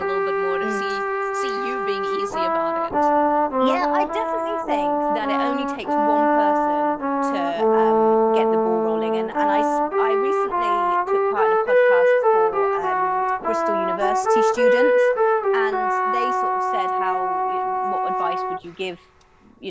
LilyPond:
\new Staff \with { instrumentName = "trombone" } { \time 4/4 \tempo 4 = 103 g'1 | e'4 d'4 c'8 d'8 e'4 | d'4 cis'4 d'2 | cis'4 a2. |
d'4 g'4 f'4 g'8 a'8 | b'4 a'8 g'8 fis'4 e'4 | fis'8 a'8 b'4 a'8 g'8 fis'4~ | fis'1 | }